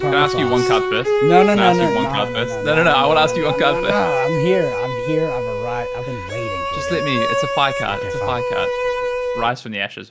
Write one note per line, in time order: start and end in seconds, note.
0.00 1.04 F#4
1.04 1.56 G#4
1.56 2.09 A#4
2.10 6.29 B4
6.29 7.87 C#5
7.89 9.47 B4